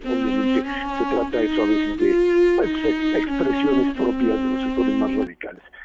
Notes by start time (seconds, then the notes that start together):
0.04 C4
0.65 C#4
1.32 D#4
1.98 F4
2.62 D#4
3.27 C#4
3.95 C4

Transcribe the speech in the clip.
Obviamente se trata eso a veces de pues, expresiones propias de los sectores más radicales.